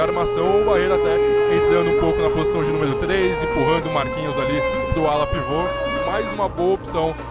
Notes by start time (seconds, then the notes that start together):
0.00 G#4
3.18 A#4
3.83 C5
5.13 C#5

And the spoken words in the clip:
armação, ou Barreira até entrando um pouco na posição de número 3, empurrando o Marquinhos ali do ala pivô. Mais uma boa opção